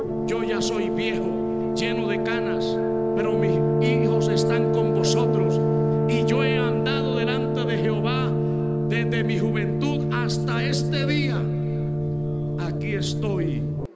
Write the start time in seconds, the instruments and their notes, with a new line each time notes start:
0.00 tuba D3, trombone A3, horn F4, trumpet D5